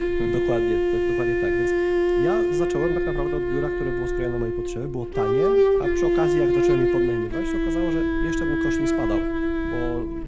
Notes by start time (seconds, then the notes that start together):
0.00 F4
5.13 G4
5.83 F4
7.31 E4